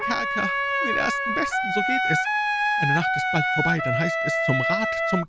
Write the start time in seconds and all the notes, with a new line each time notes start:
0.00 C#5
1.51 F#5
2.24 G#5
3.00 F#5
3.77 E5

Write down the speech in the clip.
Kerker, in den ersten Besten, so geht es. Eine Nacht ist bald vorbei, dann heißt es zum Rat, zum